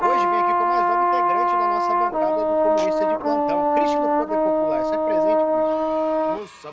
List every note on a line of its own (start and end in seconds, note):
0.00 2.12 F4
2.12 3.19 D#4
3.19 4.27 D4
4.27 6.38 D#4